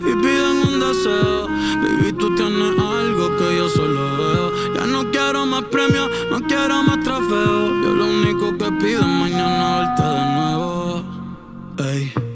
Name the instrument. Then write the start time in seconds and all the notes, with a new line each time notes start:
clarinet
0.00 F4
0.70 F#4
1.42 D#4
2.14 F4
2.50 F#4
2.87 G#4
5.70 A#4
6.40 D#4
7.16 F4
8.59 D#4
8.91 C#4
9.29 B3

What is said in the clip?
y piden un deseo. Baby, tú tienes algo que yo solo veo. Ya no quiero más premios, no quiero más trofeos. Yo lo único que pido es mañana verte de nuevo. Ey.